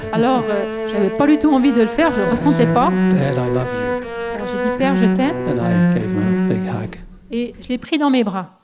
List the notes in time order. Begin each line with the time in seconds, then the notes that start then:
0.00 A3
1.58 A#3
2.00 B3
2.40 E3
2.80 F#3
3.21 B2
3.62 B3
4.02 A#3
4.39 B3
4.81 F#3
5.22 B2
5.60 F3
6.02 F#3